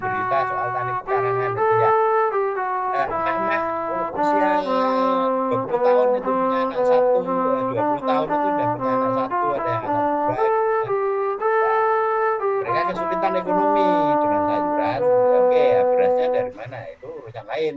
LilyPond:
\new Staff \with { instrumentName = "trombone" } { \time 4/4 \tempo 4 = 116 fis'2 g'4 a'4~ | a'8 g'8 fis'4 e'2 | d'4 c'2 b4 | c'4 b4 c'4 d'8 c'8 |
d'4 c'4 f'8 e'8 d'4 | a'4 g'4 a'2 | g'8 f'8 e'4 d'2~ | d'4 b2. | }